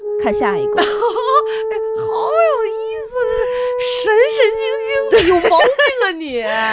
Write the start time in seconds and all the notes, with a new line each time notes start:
0.00 G#4
1.05 A4
3.12 B4
4.12 A4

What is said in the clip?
看下一个，哎，好有意思，就是神神经经的，有毛病啊你！